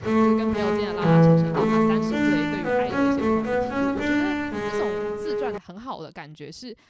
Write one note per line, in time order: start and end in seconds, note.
0.05 0.53 A3
0.53 1.03 G#3
1.03 1.56 E3
1.60 2.12 A3
2.12 2.64 D4
2.64 2.90 B3
2.92 3.18 C#4
3.20 3.45 A3
3.45 3.70 B3
3.70 3.97 C#4
3.99 4.52 D4
4.52 5.58 G#3